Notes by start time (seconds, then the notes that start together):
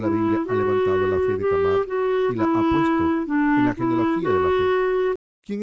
0.00 E4
0.45 F#4
1.38 G4
1.86 F#4
2.34 E4
3.26 D4
3.76 E4
4.21 F#4